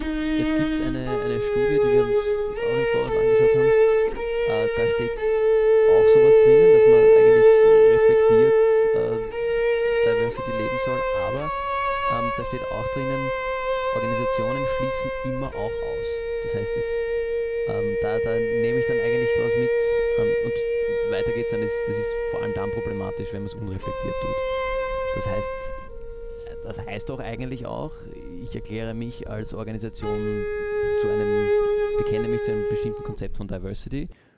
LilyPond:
\new Staff \with { instrumentName = "viola" } { \time 4/4 \tempo 4 = 58 dis'4 gis'4. ais'8 a'4 | ais'4 a'2.~ | a'4 ais'4 c''4 cis''4 | c''2. ais'4~ |
ais'1~ | ais'2. c''4~ | c''4 ais'2.~ | ais'4 gis'2. | }